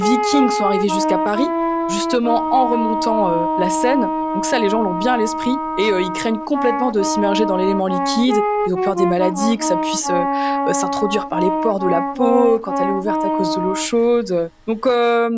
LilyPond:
\new Staff \with { instrumentName = "saxophone" } { \time 4/4 \tempo 4 = 138 gis'2 dis'4 e'4~ | e'4 dis'2.~ | dis'1~ | dis'2. cis'4 |
dis'2 cis'4 gis'4 | fis'8 f'8 dis'8 cis'8 dis'4 cis'4~ | cis'2 dis'4 cis'4 | c'4 cis'4 dis'2 | }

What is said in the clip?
Vikings sont arrivés jusqu'à Paris, justement en remontant euh, la Seine. Donc ça, les gens l'ont bien à l'esprit et euh, ils craignent complètement de s'immerger dans l'élément liquide. Ils ont peur des maladies, que ça puisse euh, s'introduire par les pores de la peau quand elle est ouverte à cause de l'eau chaude. Donc